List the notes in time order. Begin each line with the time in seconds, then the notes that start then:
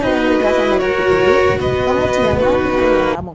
0.00 D#4 F#4 B4 D#5
0.43 E4
0.78 F#4 A#4 C#5
1.58 B3 B4 D#5
2.37 D#4 F#4 B4
2.80 A#3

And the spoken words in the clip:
yang ringkasan dari Bu Tiwi, kemudian latihannya kamu